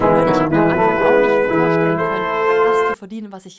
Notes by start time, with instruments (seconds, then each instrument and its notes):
0.00 tuba E3, trombone G#3, horn B3, trumpet E4
0.24 tuba D#3, trombone F#3
0.49 tuba E3, trombone G#3, horn E4, trumpet B4
0.72 tuba F#3, trombone A3
0.99 tuba G#3, trombone B3
1.48 tuba E3, trombone E4, horn G#4
1.97 tuba A3, horn A4, trumpet C5
2.47 trombone F4